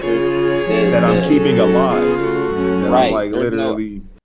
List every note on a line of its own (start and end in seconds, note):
0.00 0.64 C#3
0.00 0.65 F4
0.00 1.58 G#4
0.00 1.25 C#5
0.66 1.29 F3
0.66 1.89 C#4
1.28 1.92 F#3
1.28 1.89 A4
1.59 1.89 F#4
1.89 2.49 C#3
1.89 2.20 B3
1.89 2.52 F4
1.89 2.20 G#4
2.20 3.13 A3
2.20 3.15 F#4
2.49 3.12 F#2
2.56 3.18 C#4